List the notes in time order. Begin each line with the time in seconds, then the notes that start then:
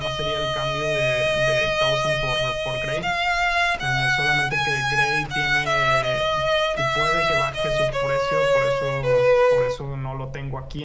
0.00 D#5
3.02 F5
3.79 F#5
4.50 G#5
5.30 F#5
5.65 E5
6.03 D#5
6.76 E5
7.54 D#5
7.92 C#5
9.02 B4